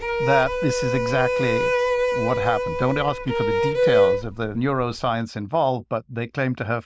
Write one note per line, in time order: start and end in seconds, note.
0.00 0.45 A#4
0.45 3.26 B4
3.27 3.74 A#4
3.74 4.21 B4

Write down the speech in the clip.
that this is exactly what happened. Don't ask me for the details of the neuroscience involved, but they claim to have